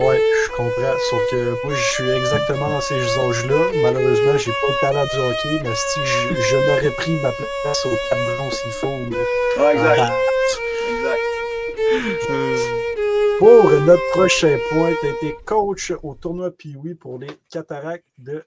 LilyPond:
\new Staff \with { instrumentName = "violin" } { \time 4/4 \tempo 4 = 125 a'4 b'2~ b'8 cis''8 | d''4~ d''16 cis''2 b'8 a'16~ | a'16 gis'4 cis''4 dis''4. cis''16~ | cis''4~ cis''16 c''4 cis''4.~ cis''16~ |
cis''2. b'4 | ais'4 c''4 ais'2~ | ais'8 a'8 ais'2 gis'4 | g'4 c''4 ais'2 | }